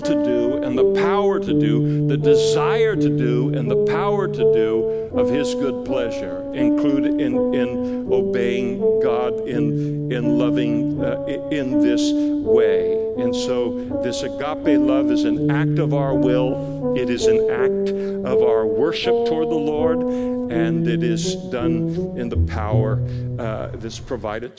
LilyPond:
\new Staff \with { instrumentName = "tuba" } { \time 4/4 \tempo 4 = 82 d'4 g4 d4 a4 | d4 gis4 a4 b4 | cis'4 d'4 b4 g4 | a4 d4 d'4 cis'4 |
d'4 a4 b4 cis'4 | d'4 d4 d'8 cis'8 b8 a8 | g4 a4 ais4 b4 | e4 fis8 e8 fis8 e,8 b,4 | }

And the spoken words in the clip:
to do and the power to do, the desire to do and the power to do of His good pleasure, include in, in obeying God in in loving uh, in this way. And so, this agape love is an act of our will, it is an act of our worship toward the Lord, and it is done in the power uh, that's provided